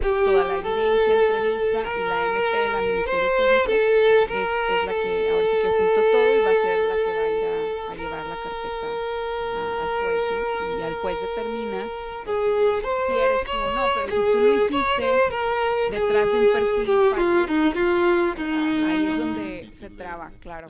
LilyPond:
\new Staff \with { instrumentName = "violin" } { \time 4/4 \tempo 4 = 98 g'4 a'2 ais'4~ | ais'4 c''4 a'4 ais'4 | a'1~ | a'4 ais'2.~ |
ais'1 | gis'4 c''4 cis''4 gis'4 | cis''8 c''8 ais'4 gis'4. g'8 | f'8 dis'8 f'4 dis'2 | }